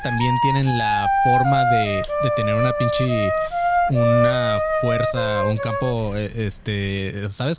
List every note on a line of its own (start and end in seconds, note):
0.00 0.18 G#5
0.18 0.60 A#5
0.65 1.03 G#5
1.03 1.44 G5
1.44 1.84 F5
1.84 2.05 D#5
2.07 3.07 D5
3.07 3.48 D#5
3.50 3.91 F5
3.93 4.31 D5
4.31 5.13 D#5
5.14 5.55 C5
5.56 5.97 C#5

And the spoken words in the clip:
también tienen la forma de, de tener una pinche una fuerza, un campo, eh, este, ¿sabes?